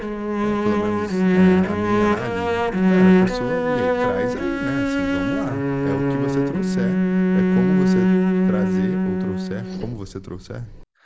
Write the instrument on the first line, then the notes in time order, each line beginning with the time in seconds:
cello
0.00 G#3
1.09 F#3
1.67 G#3
2.18 A#3
2.73 F#3
3.28 B3
4.38 C#4
5.47 C#3
6.53 F#3